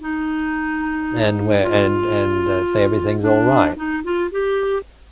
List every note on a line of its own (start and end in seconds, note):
0.00 1.61 D#4
1.61 3.20 F4
3.20 3.74 D4
3.75 4.02 D#4
4.03 4.30 F4
4.31 4.82 G4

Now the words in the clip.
and where and and uh, say everything's all right.